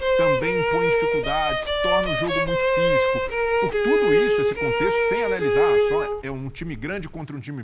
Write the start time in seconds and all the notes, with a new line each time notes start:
0.00 C5
0.40 A#4
1.23 D#5
1.66 D5
2.05 D#5
2.27 C#5
2.46 C5
3.30 A#4
3.71 G#4
4.55 A#4
5.38 G#4